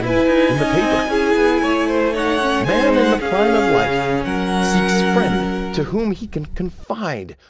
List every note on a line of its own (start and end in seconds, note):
0.00 0.26 E4
0.00 0.54 E4
0.00 0.57 B4
0.06 2.15 G#5
0.26 0.53 D#4
0.54 0.79 C#4
0.54 1.07 D#4
0.54 1.10 D#5
0.79 1.06 C4
1.08 1.34 C#4
1.08 2.13 E4
1.08 1.62 G#4
1.35 1.61 B3
1.61 2.66 A3
1.61 1.87 C#5
1.87 2.13 C5
2.13 2.39 D#4
2.13 2.66 C#5
2.13 2.64 F#5
2.40 2.66 C#4
2.64 3.19 G#3
2.64 3.19 D#4
2.64 3.18 C5
2.64 2.90 G#5
2.94 3.20 F#5
3.18 5.82 C#4
3.18 3.72 C#4
3.18 4.24 G#4
3.18 4.23 F5
3.72 4.24 C#3
4.23 5.83 F#3
4.23 5.83 A#4
4.23 5.81 F#5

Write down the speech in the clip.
in the in the paper. Man in the prime of life seeks friend to whom he can confide